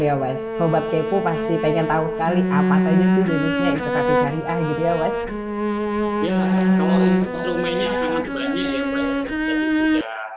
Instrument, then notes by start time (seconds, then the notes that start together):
cello
0.00 A3
2.26 F#3
3.27 C#4
3.78 B3
4.27 A#3
5.28 G#3
6.28 F#3
7.24 B3
8.27 C#4
9.28 D#4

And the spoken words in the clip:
ya, Wes. Sobat kepo pasti pengen tahu sekali apa saja sih jenisnya investasi syariah gitu ya, Wes. Ya, kalau instrumennya sangat banyak ya, Mbak ya. tadi sudah